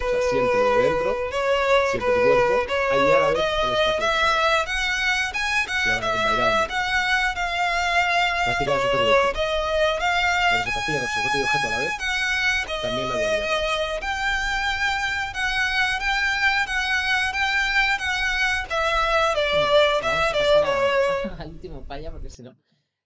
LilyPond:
\new Staff \with { instrumentName = "violin" } { \time 4/4 \tempo 4 = 90 b'2 cis''4 b'4 | cis''4 dis''4 e''4 fis''4 | gis''8 fis''8 e''4 fis''4 f''4~ | f''4 cis''4 dis''4 f''4 |
gis''2 fis''4 dis''4~ | dis''4 g''2 fis''4 | g''4 fis''4 g''4 fis''4 | e''4 d''4 e''8 d''8 cis''4 | }